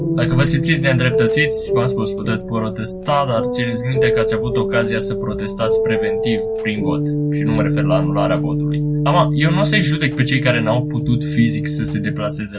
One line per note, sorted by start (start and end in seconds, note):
0.00 1.09 E3
1.09 1.65 A3
1.67 2.23 G3
2.25 3.36 F#3
3.36 3.92 B3
3.93 4.48 A3
4.48 5.61 G3
5.61 6.75 A3
6.78 12.41 D3